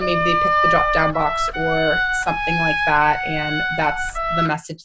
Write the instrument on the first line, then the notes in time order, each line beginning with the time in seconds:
oboe
0.00 D5
1.14 E5
1.53 F#5
2.26 G#5
2.99 F#5
4.14 E5